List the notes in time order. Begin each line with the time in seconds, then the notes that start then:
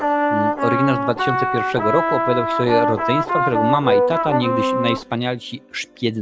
0.00 D4
0.57 C#4
1.18 F#4
1.78 E4
2.67 D4
2.97 E4
3.28 F4
3.52 D4
3.84 B3
4.11 E4
4.30 D4
4.41 C4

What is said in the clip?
Mm, oryginał z 2001 roku opowiadał historię rodzeństwa, którego mama i tata, niegdyś najwspanialsi szpiedzy